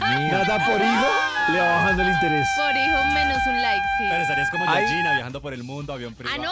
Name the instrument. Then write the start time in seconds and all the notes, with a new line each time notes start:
trumpet
0.01 G5
1.33 G#5
1.97 G5
4.53 G#5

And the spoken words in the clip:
mío. Nata por hijo le va bajando el interés. Por hijo menos un like, sí. Pero estarías como Ay. Georgina viajando por el mundo, avión Ah, privado.